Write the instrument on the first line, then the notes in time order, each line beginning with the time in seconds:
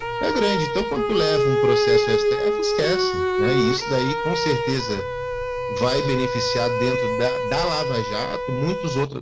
violin
0.00 A#4
0.94 G#4
2.83 F#4
3.80 A#4
4.77 B4